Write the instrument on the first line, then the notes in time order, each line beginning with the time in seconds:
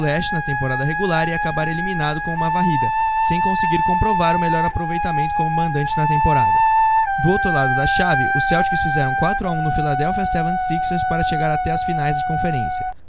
flute
0.00 G#5
2.35 A5
4.72 G#5
5.88 A5
7.05 G5
9.42 F#5